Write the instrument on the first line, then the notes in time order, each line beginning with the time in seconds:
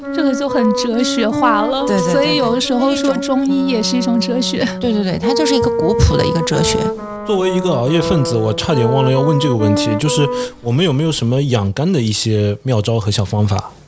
bassoon
0.00 C#4
0.46 B3
0.90 C#4
1.29 D4
1.77 B3
2.62 C#4
3.47 F#3
5.20 A#3
6.05 B3
6.50 A3
6.96 G#3
7.39 F#3
7.85 E3
8.70 A3
9.12 B3
9.57 D4
10.03 B3